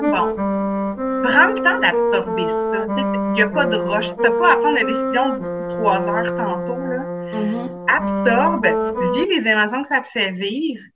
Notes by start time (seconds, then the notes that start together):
0.00 D4
0.17 A3
0.36 G3
0.96 C4
1.90 A#3
2.25 A3
2.86 G3
3.51 F3
4.16 A#3
4.79 C4
5.39 F3
7.98 G3
8.61 A3
8.94 B3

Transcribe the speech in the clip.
Bon. Prends le temps d'absorber ça. Il n'y a pas de rush. Tu n'as pas à prendre la décision d'ici trois heures tantôt. Là. Mm-hmm. Absorbe, vis les émotions que ça te fait vivre.